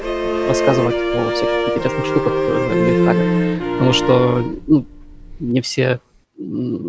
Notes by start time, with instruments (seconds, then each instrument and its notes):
0.00 cello A3, viola F4, violin C5 D#5
0.89 cello A#3, violin A#4 D5
1.78 cello D#3, violin C5
1.84 viola G4
2.70 cello F3, viola F4, violin A4
3.16 viola D#4
3.58 cello A#2, viola D4, violin F4 A#4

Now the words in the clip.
рассказывать о всяких интересных штуках, которые мелькали. Потому что ну, не все